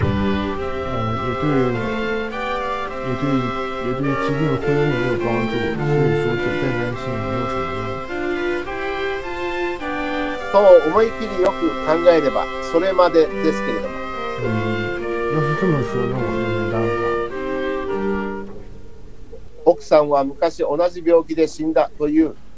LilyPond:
<<
  \new Staff \with { instrumentName = "oboe" } { \time 4/4 \tempo 4 = 104 b'4 e''2 f''4 | g''8 f''8 e''2 d''8 e''8 | f''4 g''4 f''2 | e''2 f''4 g''4 |
a''4 g''4 f''4 e''4~ | e''2. d''4 | dis''4 f''4 d''4. dis''8 | f''4 d''4 c''4 ais'4 | }
  \new Staff \with { instrumentName = "viola" } { \time 4/4 g'2 c''2 | d''4 c''2 ais'4 | a'8 b'8 c''8 ais'8 a'4 b'4 | c''2~ c''8 b'8 c''4~ |
c''4 d''2 c''4~ | c''2. b'4 | c''2 ais'2 | c''4 ais'4 g'2 | }
  \new Staff \with { instrumentName = "viola" } { \time 4/4 d'4 c'4 g'4 a'4 | g'1 | f'4. e'8 f'2 | g'2 f'4 g'4 |
f'4 d'4 g'2~ | g'1~ | g'4 f'2 g'4 | f'2 dis'4 d'4 | }
  \new Staff \with { instrumentName = "double bass" } { \time 4/4 g4 c'4. b8 a4 | b4 c'2 cis'4 | d'4 a4 d4 d'4 | c'2 d'4 e'4 |
f'4 b2 c'4~ | c'2. g4 | c'8 ais8 a4 ais4 a8 g8 | a4 ais4 c'4 g4 | }
>>